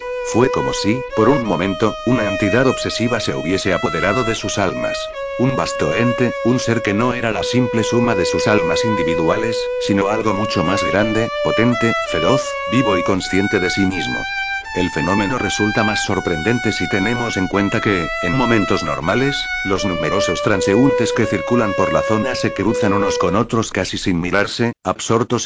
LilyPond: \new Staff \with { instrumentName = "violin" } { \time 4/4 \tempo 4 = 82 b'4. cis''8 dis''2~ | dis''4 e''4 dis''4 cis''4~ | cis''2 b'2~ | b'2 cis''4 d''4 |
e''8 d''8 cis''4 fis''4 g''4 | a''4 g''4 fis''2 | e''2 fis''4 d''4 | b'4 cis''2 b'4 | }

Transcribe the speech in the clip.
Fue como si, por un momento, una entidad obsesiva se hubiese apoderado de sus almas. Un vasto ente, un ser que no era la simple suma de sus almas individuales, sino algo mucho más grande, potente, feroz, vivo y consciente de sí mismo. El fenómeno resulta más sorprendente si tenemos en cuenta que, en momentos normales, los numerosos transeúntes que circulan por la zona se cruzan unos con otros casi sin mirarse, absortos